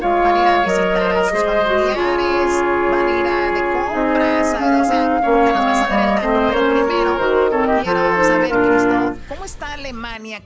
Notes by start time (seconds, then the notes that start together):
0.00 G#3 F4 C#5 F5
0.65 F#3 A#4 D#5
0.99 C5
1.13 A#4
1.30 G#3 G#4 C5
1.65 F#4
1.94 C#3 F4 G#4 C#5
3.89 C4 D#4 D#5
4.58 C#4 F5
4.87 C4 D#4
5.22 A#3 C#4 C#5
5.53 G#3 C4
5.87 G3 A#3 D#5
6.21 A3 C4 C5
6.51 A#3 C#4 C#5
6.85 F4 A#4
7.17 D#3 F#4 C5
7.50 C4 A4 C#5
7.65 G4 D#5
7.84 F3 F4 A4 C5
8.15 D#4
8.47 A#2 D4 F4 A#4